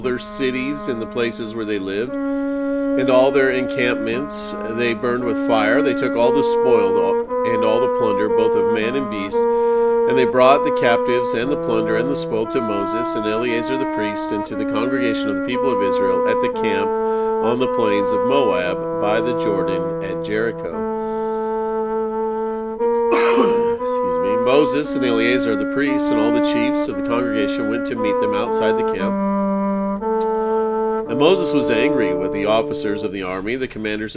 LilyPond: \new Staff \with { instrumentName = "bassoon" } { \time 4/4 \tempo 4 = 58 gis2 cis'2 | gis4 cis'4 ais4 b4 | ais8 gis8 ais4 b4 e4 | e'4 dis'4 cis'4 b4 |
a4 b4 e2 | a2 ais4 b4 | cis'4 d'4 cis'4 b8 a8 | g4 a4 d2 | }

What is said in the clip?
their cities in the places where they lived, and all their encampments they burned with fire. They took all the spoil and all the plunder, both of man and beast, and they brought the captives and the plunder and the spoil to Moses and Eleazar the priest and to the congregation of the people of Israel at the camp on the plains of Moab by the Jordan at Jericho. Excuse me. Moses and Eleazar the priests and all the chiefs of the congregation went to meet them outside the camp. And Moses was angry with the officers of the army, the commanders